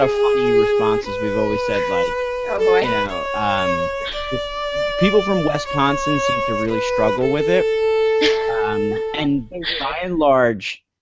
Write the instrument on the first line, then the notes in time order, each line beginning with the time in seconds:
violin
0.00 G#4
1.04 B4
2.58 A4
2.82 B4
3.09 C#5
4.12 D5
5.65 C#5
6.69 B4
7.21 A4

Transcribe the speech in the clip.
yeah. of funny responses. We've always said like, oh boy, you know, um, just people from Wisconsin seem to really struggle with it. Um, and by and large,